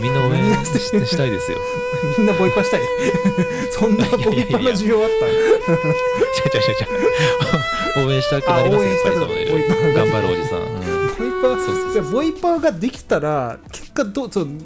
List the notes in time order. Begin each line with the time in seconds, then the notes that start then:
0.00 B4
0.34 A#4
0.64 B4
4.99 A4
5.60 B4
6.22 C5
6.85 B4
7.45 E5
8.08 D5
8.40 C5
8.70 B4
9.27 A4
10.84 G4
11.18 F#4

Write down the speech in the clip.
みんな応援ししたいですよ。みんなボイパしたい？そんなボイパの需要あった？応援したくなりますねやっぱりそ頑張るおじさん、うん、ボイパそうそうボイパーができたら結果どうそう